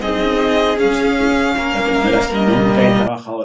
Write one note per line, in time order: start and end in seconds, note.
0.00 0.77 C4
0.00 0.77 D#4
0.00 1.55 G#4
0.00 0.78 D#5
0.77 1.54 C#4
0.77 2.30 C#4
0.77 2.33 F5
1.56 2.30 A#3
1.56 3.08 A#4
2.30 3.07 G3
2.30 3.07 A#3
2.30 3.08 D#5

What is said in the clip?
a tener ningún sentido. Entonces, de manera, si nunca he trabajado